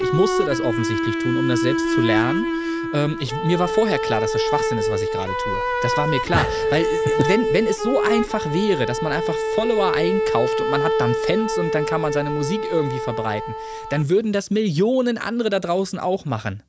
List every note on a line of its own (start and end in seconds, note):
0.00 0.49 F#4
0.49 3.24 E4
3.29 5.26 A4
5.26 6.26 B4
6.28 7.77 A4
7.77 8.27 G#4
8.28 14.02 A4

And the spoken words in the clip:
Ich musste das offensichtlich tun, um das selbst zu lernen. Ähm, ich, mir war vorher klar, dass das Schwachsinn ist, was ich gerade tue. Das war mir klar. Weil wenn, wenn es so einfach wäre, dass man einfach Follower einkauft und man hat dann Fans und dann kann man seine Musik irgendwie verbreiten, dann würden das Millionen andere da draußen auch machen.